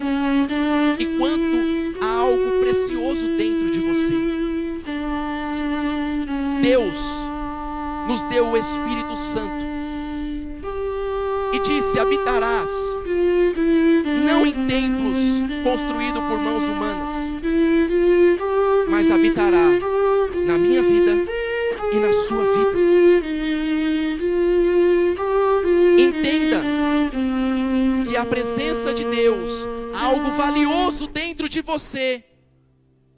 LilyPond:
\new Staff \with { instrumentName = "viola" } { \time 4/4 \tempo 4 = 62 cis'8 d'8 e'4 fis'4 e'4~ | e'4 d'4. cis'8 d'4~ | d'2. g'4~ | g'4. f'8 e'8 d'8 c'4 |
d'2 e'8 f'8 g'8 e'8 | f'8 g'8 f'4 ais'8 gis'8 g'8 f'8 | dis'4 f'4 g'8 f'8 dis'8 d'8 | c'4 ais2 d'4 | }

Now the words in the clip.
e quanto há algo precioso dentro de você. Deus nos deu o Espírito Santo e disse: habitarás, não em templos construídos por mãos humanas, mas habitará na minha vida e na sua vida. Entenda que a presença de Deus, algo valioso dentro de você,